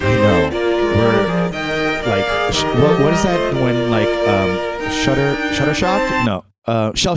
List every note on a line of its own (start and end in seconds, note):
0.00 0.52 C4
0.00 0.49 D#4
0.00 0.24 G4
0.00 0.50 C5
0.26 0.51 A4
0.50 0.77 A#3
0.50 1.00 F4
0.50 1.51 A#4
0.50 1.51 D5
0.80 0.99 G#3
0.99 1.25 G3
0.99 1.25 G4
1.26 1.50 F3
1.26 1.52 G#4
1.50 2.00 D#3
1.50 2.27 A#4
1.50 2.01 D#5
1.50 2.02 G5
2.01 2.52 A#3
2.01 2.52 D5
2.01 2.53 F5
2.27 2.53 G#4
2.52 2.77 D#3
2.52 3.27 G4
2.52 2.75 A#4
2.52 3.53 D#5
2.75 2.99 F3
2.75 3.00 A4
2.99 3.24 G3
2.99 3.29 A#4
3.27 3.55 A3
3.27 4.79 F4
3.27 3.53 C5
3.53 4.79 A#3
3.53 5.79 A#4
3.53 4.79 D5
4.79 5.29 D#4
4.79 6.26 D#4
4.79 5.80 G5
5.29 5.80 D4
5.80 6.26 C4
5.80 6.26 C5
5.80 6.26 A5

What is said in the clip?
I know we're uh, like sh- what what is that when like um shutter shutter shock no uh shell